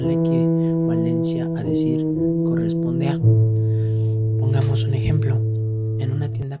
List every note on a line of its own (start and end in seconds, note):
0.01 1.62 E3
1.64 2.15 D#3
2.15 3.21 E3
3.21 6.42 A2